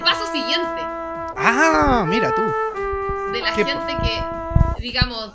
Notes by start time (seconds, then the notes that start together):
0.00 E4
1.35 G4
2.04 A4
2.74 G4
3.41 E4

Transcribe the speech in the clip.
paso siguiente, Ah, mira tú. De la ¿Qué po- gente que digamos